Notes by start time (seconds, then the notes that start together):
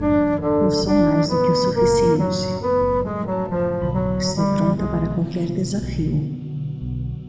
0.00 D4
0.40 D3
0.86 D4
1.28 B3
1.74 A#3
2.18 F#3
2.60 B3
3.04 G#3
3.25 F#3
3.50 F3
3.93 F#3
4.35 G3
4.76 G#3